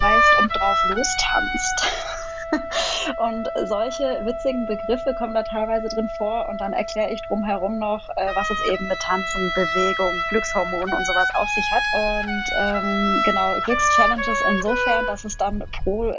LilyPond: \new Staff \with { instrumentName = "oboe" } { \time 4/4 \tempo 4 = 127 d''4 e''4 fis''2 | e''1~ | e''1~ | e''1~ |
e''4. dis''4 e''4.~ | e''2. fis''4 | gis''2 fis''4 e''4~ | e''4 d''4 cis''4 b'4 | }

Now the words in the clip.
reißt und drauf lostanzt. und solche witzigen Begriffe kommen da teilweise drin vor und dann erkläre ich drumherum noch, äh, was es eben mit Tanzen, Bewegung, Glückshormonen und sowas auf sich hat. Und ähm, genau, Glückschallenges insofern, dass es dann pro